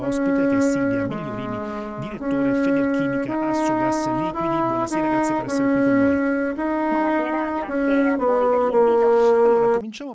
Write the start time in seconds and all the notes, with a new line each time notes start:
0.00 C#4
1.09 G#3
2.19 C#4
3.27 D#4
4.33 E4
4.90 D#4
5.46 C#4
6.57 D#4
7.68 C#4
8.18 B3
8.71 A#3